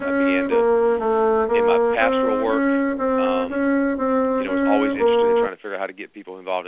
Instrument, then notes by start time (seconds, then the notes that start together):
bassoon
0.00 C#4
0.50 A#3
0.99 A3
1.48 A#3
1.98 C4
2.47 C#4
2.98 C4
3.49 C#4
3.97 C4
4.45 C#4
4.99 A#3